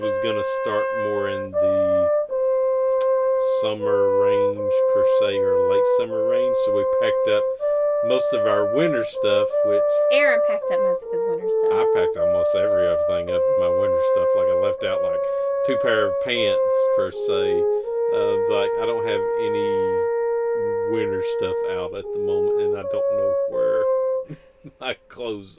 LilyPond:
\new Staff \with { instrumentName = "horn" } { \time 4/4 \tempo 4 = 79 c''2 d''4 c''4~ | c''4 b'4 c''4 b'4 | c''2 d''2 | c''8 d''4. c''8 ais'8 a'4 |
d''4. c''2 cis''8~ | cis''4. c''4 gis'4 ais'8~ | ais'1~ | ais'4 gis'4 cis''4 c''4 | }